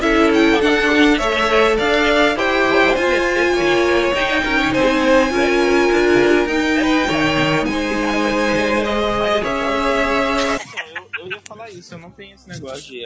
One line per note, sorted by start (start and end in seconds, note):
0.00 0.59 C#4
0.00 0.59 E4
0.00 1.17 A4
0.00 0.30 E5
0.33 0.61 G5
0.61 1.19 D4
0.61 1.20 D4
0.61 1.18 F#5
1.17 1.78 A3
1.17 2.36 A4
1.17 1.76 C#5
1.17 1.76 E5
1.76 2.35 D4
1.76 2.35 D5
1.76 2.37 F5
2.35 2.94 E4
2.35 2.95 G4
2.35 3.54 C5
2.35 2.95 G5
2.95 3.53 F4
2.95 4.13 F4
2.95 4.13 G#5
3.53 4.11 A#3
3.53 4.42 C#5
4.13 5.29 D#4
4.13 4.43 D#4
4.13 4.73 G5
4.43 4.74 C#4
4.43 4.57 A#4
4.57 4.72 C#5
4.72 5.30 C4
4.72 5.30 C5
4.72 6.47 G#5
5.29 5.89 C#4
5.29 6.46 F4
5.29 6.79 A#4
5.92 6.45 D4
6.45 7.04 D#4
6.45 8.84 D#4
6.45 7.64 G5
6.81 7.07 B4
7.07 7.65 D#3
7.07 7.66 C#5
7.65 9.41 G#3
7.65 9.41 C5
7.65 8.83 G#5
8.84 10.58 G#4
8.84 9.43 D#5
9.41 10.58 C#4
9.41 10.58 C#5
9.41 10.58 E5